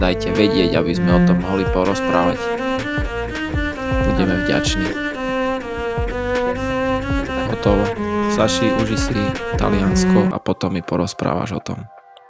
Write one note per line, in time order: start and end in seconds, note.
0.01 0.94 A3
0.94 1.41 F3
1.41 1.88 A#3
1.90 2.35 C4
2.35 2.58 A#3
2.58 2.81 C4
2.82 3.05 D4
3.05 3.28 A#3
3.29 3.53 D#4
3.53 3.75 D4
3.75 4.22 C4
4.25 4.68 D4
4.68 4.91 D#4
4.93 5.14 D4
5.14 5.61 C4
5.61 6.07 A#3
6.10 6.56 B3
6.56 7.02 C4
7.02 7.26 C#4
7.26 7.49 C4
7.49 7.96 A#3
7.96 8.40 G#3
8.40 8.87 C4
8.89 9.12 C#4
9.12 9.36 C4
9.36 9.59 A#3
9.59 9.83 G#3
9.85 10.31 F#3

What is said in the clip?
dajte vedieť, aby sme o tom mohli porozprávať. Budeme ano. vďační. Yes to tak. Hotovo. Saši, uži si Taliansko a potom mi porozprávaš o tom.